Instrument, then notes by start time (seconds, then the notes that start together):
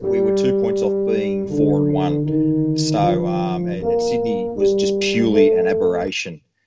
tuba
0.01 G3
1.49 D3
2.25 D#3
3.02 F3
3.82 A#3
4.56 G3
5.32 A3